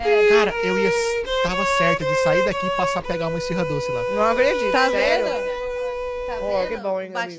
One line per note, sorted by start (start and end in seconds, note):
0.03 0.48 G#4
0.48 1.24 A#4
1.25 1.49 C5
1.49 1.99 C#5
2.00 2.50 C5
2.50 3.01 C#5
3.03 6.79 B4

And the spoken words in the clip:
É. Cara, eu ia. Tava certa de sair daqui e passar a pegar uma esfirra doce lá. Não acredito, Tá sério. vendo? E pegar. Tá vendo? que bom, hein, Bate Gabi?